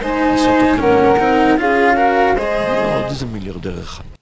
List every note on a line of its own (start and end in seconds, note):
0.00 0.78 G#3
0.00 0.77 D#4
0.00 0.78 C5
0.00 0.80 G#5
0.77 1.19 A#3
0.77 1.16 C#4
0.77 1.59 A#4
0.77 1.58 F#5
1.19 1.58 C4
1.19 1.57 D#4
1.57 2.35 C#4
1.57 1.96 F4
1.57 1.95 G#4
1.57 2.37 F5
1.95 2.35 F#4
1.95 2.34 A#4
2.35 3.13 G#3
2.35 3.16 G#4
2.35 3.13 C5
2.35 3.15 D#5